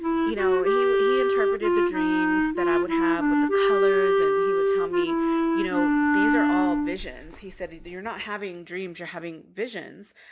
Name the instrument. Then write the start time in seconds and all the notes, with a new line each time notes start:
clarinet
0.00 E4
0.35 F#4
0.63 G4
1.60 F4
1.90 D#4
2.53 F4
2.86 E4
3.17 D4
3.49 G4
4.90 F4
5.04 E4
5.69 D4